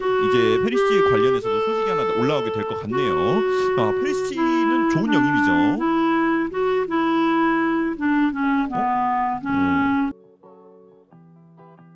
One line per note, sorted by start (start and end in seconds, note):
0.00 0.71 F#4
0.71 1.41 G4
1.41 2.86 A4
2.89 4.34 F#4
4.34 5.04 E4
5.04 5.77 D4
5.77 6.49 E4
6.50 6.86 F#4
6.87 7.96 E4
7.96 8.31 D4
8.31 8.67 C#4
8.68 9.40 B3
9.41 10.11 C#4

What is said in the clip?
이제 페리시치 관련해서도 소식이 하나 올라오게 될 것 같네요. 아 페리시치는 좋은 영입이죠. 어? 음.